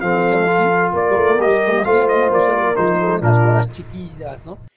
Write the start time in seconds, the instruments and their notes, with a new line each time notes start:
0.00 tuba F3, trombone C4, horn A4, trumpet F5
0.46 trombone F4
0.92 tuba A#3, horn A#4, trumpet D5
1.16 tuba A3
1.37 tuba G3, trombone G4, trumpet D#5
1.84 tuba A3, trombone F4, horn C5, trumpet F5
2.08 trumpet D#5
2.30 tuba A#3, trumpet D5
2.52 horn A#4
2.75 tuba F3, trombone D#4, trumpet C5
2.99 horn A4
3.21 tuba A#2, trombone D4, horn F4, trumpet A#4